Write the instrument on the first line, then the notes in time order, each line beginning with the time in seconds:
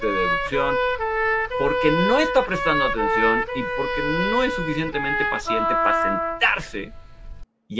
oboe
0.00 C#5
0.52 B4
0.98 A4
1.50 B4
2.50 C#5
2.96 A4
3.47 B4
4.92 G#4
5.45 E4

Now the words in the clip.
de deducción, porque no está prestando atención y porque no es suficientemente paciente para sentarse y